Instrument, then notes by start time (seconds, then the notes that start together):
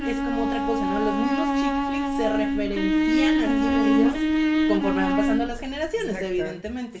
viola
0.00 C#4
2.76 D#4
3.43 C#4
4.14 D#4
4.80 C#4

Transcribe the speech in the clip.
es como otra cosa, ¿no? Los mismos chick flicks se referencian a sí mismos ellos. conforme van pasando las generaciones, Exacto. evidentemente.